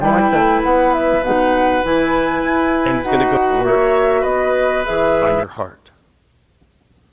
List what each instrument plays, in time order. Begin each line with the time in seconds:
0.00 bassoon G3, clarinet E4, oboe B4, flute G5
0.32 bassoon A3
0.63 bassoon B3, flute F#5
0.93 flute E5
1.21 bassoon B2, clarinet D#4, flute F#5
1.83 bassoon E3, clarinet E4, flute G#5
2.43 bassoon E4
3.03 bassoon D#4, clarinet F#4, flute F#5
3.64 bassoon A#3, oboe C#5, flute E5
4.21 bassoon B3, oboe B4, flute D#5
4.84 bassoon E3, clarinet G#4, flute E5